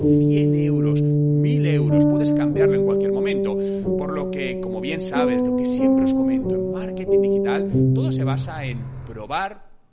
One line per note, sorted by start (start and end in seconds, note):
0.00 1.89 D3
1.89 2.53 D4
2.54 3.83 G3
3.84 5.13 F#3
5.13 5.78 B3
5.78 6.42 C4
6.43 7.06 F#3
7.06 7.71 G3
7.72 8.36 C3